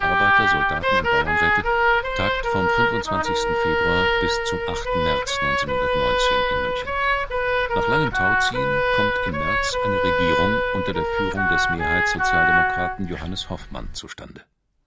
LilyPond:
\new Staff \with { instrumentName = "oboe" } { \time 4/4 \tempo 4 = 148 g'2 c''8 ais'8 gis'4 | ais'4 c''4 ais'4. dis'8 | ais'1 | b'4 cis''4 b'2~ |
b'4 cis''4 b'4 ais'4 | fis'4 b'2 cis''4 | b'2. ais'4 | fis'4 gis'4 fis'2 | }